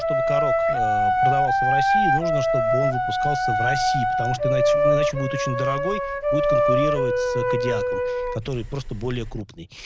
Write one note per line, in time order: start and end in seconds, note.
0.00 0.73 E5
0.73 1.46 F#5
1.46 2.20 G5
2.20 2.91 E5
2.91 4.37 F#5
4.38 5.12 D5
5.13 6.21 C#5
6.21 6.94 D5
6.94 8.41 B4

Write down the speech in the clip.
чтобы Корок э, продавался в России, нужно, чтобы он выпускался в России, потому что иначе, иначе будет очень дорогой, будет конкурировать с Кадиаком, который просто более крупный.